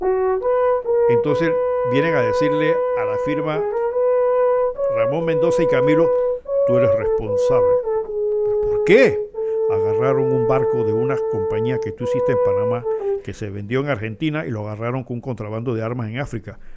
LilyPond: \new Staff \with { instrumentName = "horn" } { \time 4/4 \tempo 4 = 145 fis'4 b'4 ais'4 b'4~ | b'1~ | b'8 gis'8 ais'8 b'2 cis''8~ | cis''8 b'2. cis''8~ |
cis''4 a'8 b'4. a'8 gis'8~ | gis'2~ gis'8 a'4.~ | a'1~ | a'4 b'2 a'8 g'8 | }